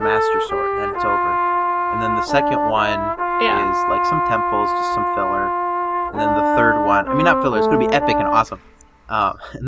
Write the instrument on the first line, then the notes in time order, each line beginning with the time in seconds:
trombone
0.00 A4
0.48 G4
0.94 F4
2.28 D4
2.77 E4
3.18 F4
6.15 D4
7.05 C4
7.53 A3
7.98 D4